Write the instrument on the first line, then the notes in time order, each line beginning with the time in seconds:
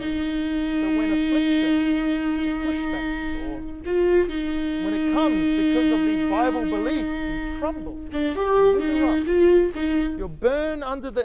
viola
0.00 D#4
3.85 F4
4.28 D#4
8.12 D4
8.35 G4
8.79 D#4
9.26 F4
9.75 D#4